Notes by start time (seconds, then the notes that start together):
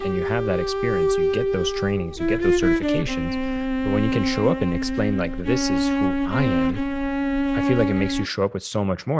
0.00 G4
2.19 E4
2.40 F4
2.61 E4
2.81 D4
3.06 C4
5.44 C#4
6.30 C4
6.75 C#4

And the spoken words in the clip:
And you have that experience, you get those trainings, you get those certifications. But when you can show up and explain, like, this is who I am, I feel like it makes you show up with so much more.